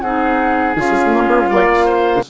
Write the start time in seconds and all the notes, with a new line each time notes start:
0.00 C4 D#4 G#4 F#5
0.76 C#4 F4 F5
1.50 A#3 D5
1.85 C5